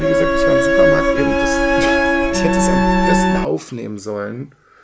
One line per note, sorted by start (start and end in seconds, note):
0.00 2.31 C#4
0.00 3.45 E4
0.00 1.15 C#5
0.00 3.45 C#5
1.16 2.31 G#5
2.33 3.45 F#3
2.33 3.45 A5